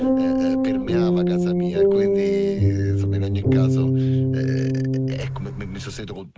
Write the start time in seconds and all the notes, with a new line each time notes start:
0.00 C4
0.88 F3
1.74 G3
2.58 G2
3.45 C3